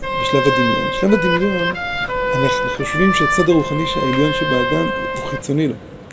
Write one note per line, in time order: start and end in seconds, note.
0.02 1.07 C5
1.08 1.40 B4
1.40 1.73 C5
1.73 2.08 F5
2.08 2.77 B4
2.79 3.49 D5
3.49 5.41 C5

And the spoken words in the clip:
בשלב הדמיון. בשלב הדמיון, אנחנו חושבים שהצד הרוחני העליון שבאדם הוא חיצוני לו.